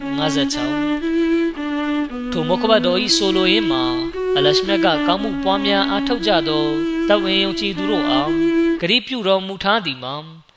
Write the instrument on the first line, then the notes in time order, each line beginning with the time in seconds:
viola
0.00 C#4
0.52 D4
1.01 E4
1.56 D4
2.09 B3
3.08 E4
4.13 F#4
4.66 E4
4.92 D4
5.16 C#4
6.18 E4
7.75 D4
8.25 E4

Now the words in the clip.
56ထိုမုခဘတ်တော်ဤဆိုလိုရင်းမှာအလရှမြတ်ကကောင်းမှုပွားများအားထုတ်ကြသောတဝင်ယုံကြည်သူတို့အားဂရိပြုတော်မူထားသည်မှာ၎